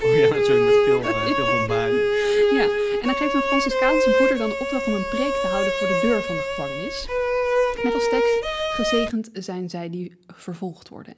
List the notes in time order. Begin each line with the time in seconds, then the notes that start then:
0.00 A4
0.33 G#4
1.03 C#5
1.68 G#4
3.04 C#5
3.69 C5
4.34 C#5
7.08 B4
7.76 A#4
8.42 D#5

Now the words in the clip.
Oh ja, natuurlijk met veel, eh, veel bombarie. Ja, en hij geeft een Franciscaanse broeder dan de opdracht om een preek te houden voor de deur van de gevangenis. Met als tekst, gezegend zijn zij die vervolgd worden.